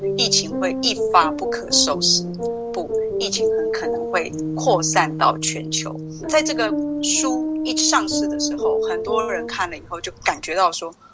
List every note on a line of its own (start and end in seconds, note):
0.00 0.48 G3
0.50 0.95 C4
0.95 1.19 A3
1.20 1.40 D4
1.40 1.64 A#3
1.69 1.92 C4
1.92 2.38 F3
2.38 2.86 A#3
2.88 3.09 A3
3.09 3.33 G3
3.37 3.82 A3
3.82 4.29 A#3
4.29 6.19 D#3
6.23 6.67 D#4
6.67 7.14 D4
7.14 8.09 D#4
8.10 8.58 D4
8.58 9.06 A3
9.06 9.54 A#3